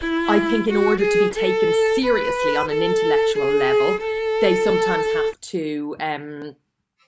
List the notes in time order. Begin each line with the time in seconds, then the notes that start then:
0.01 E4
0.68 F#4
0.98 G#4
1.35 A4
2.02 B4
2.69 A4
3.35 G#4
4.00 A4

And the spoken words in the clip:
I think in order to be taken seriously on an intellectual level, they sometimes have to um,